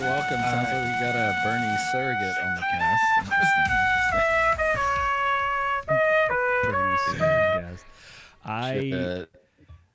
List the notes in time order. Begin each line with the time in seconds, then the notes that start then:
0.00 F#5
2.60 G5
2.79 A5
3.30 G5
3.69 F#5
4.11 E5
4.58 D#5
4.76 C#5
5.87 D#5
6.29 B4
6.71 C#5
7.19 D#5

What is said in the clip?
You're welcome. All Sounds right. like we got a Bernie surrogate on the cast. Interesting. Interesting. Bernie surrogate guest. I,